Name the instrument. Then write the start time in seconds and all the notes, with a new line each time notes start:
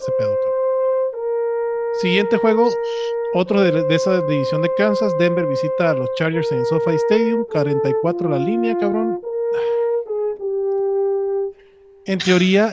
horn
0.00 C5
1.13 A#4
3.46 C5
6.32 A#4
7.48 A4
8.06 F4
9.23 A#4
10.06 G#4
10.39 G4